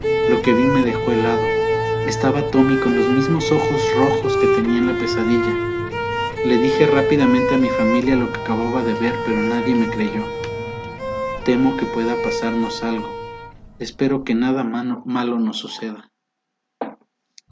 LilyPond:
\new Staff \with { instrumentName = "violin" } { \time 4/4 \tempo 4 = 142 a'4 b'4 a'2~ | a'2 g'2 | a'2 g'4 f'4~ | f'2 ais'4 a'4~ |
a'4 b'4 c''4 ais'4~ | ais'1~ | ais'2 c''4 ais'4~ | ais'1 | }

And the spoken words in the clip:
lo que vi me dejó helado. Estaba Tommy con los mismos ojos rojos que tenía en la pesadilla. Le dije rápidamente a mi familia lo que acababa de ver, pero nadie me creyó. Temo que pueda pasarnos algo. Espero que nada malo nos suceda.